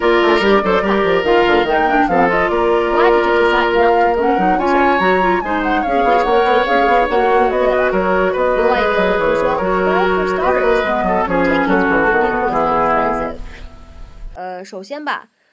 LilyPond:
<<
  \new Staff \with { instrumentName = "flute" } { \time 4/4 \tempo 4 = 144 d''2. f''4 | g''4 f''8 dis''8 d''2~ | d''4 f''4 fis''4 gis''4 | ais''4 gis''8 fis''8 f''4 fis''4 |
f''4 fis''4 dis''4 cis''4 | dis''2 cis''2~ | cis''4 dis''2 cis''8 b'8 | a'2 gis'2 | }
  \new Staff \with { instrumentName = "oboe" } { \time 4/4 ais'4. c''8 ais'2~ | ais'4 a'4 ais'2~ | ais'2. cis''4~ | cis''4 c''4 cis''2~ |
cis''2~ cis''8 b'8 ais'4 | b'2. ais'4~ | ais'4 b'4. a'8 gis'4 | fis'2 e'2 | }
  \new Staff \with { instrumentName = "clarinet" } { \time 4/4 f'4 g'8 a'8 g'4 f'4 | dis'8 d'8 c'8 f'2~ f'8~ | f'2 cis'8 dis'8 f'4 | fis'8 f'8 dis'4 gis'4 ais'4 |
gis'4 fis'2.~ | fis'4 gis'2 fis'4~ | fis'2 b4 cis'4~ | cis'4 b2. | }
  \new Staff \with { instrumentName = "bassoon" } { \time 4/4 ais8 a8 g8 fis8 g8 f8 dis8 d8 | dis4 f4 ais2~ | ais2~ ais8 fis8 cis'4 | fis4 gis4 cis'8 b8 ais8 b8 |
cis'8 b8 ais4 b4 fis4 | b8 ais8 gis8 fis8 e4 fis4~ | fis4 b8 ais8 gis8 fis8 f4 | fis8 e8 dis8 b,8 e2 | }
>>